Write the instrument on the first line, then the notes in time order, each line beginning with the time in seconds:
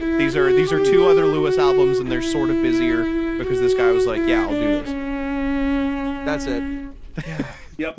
viola
0.00 E4
0.32 F#4
0.66 G4
1.34 F#4
2.07 E4
3.43 F#4
4.14 E4
4.48 D4
4.84 C#4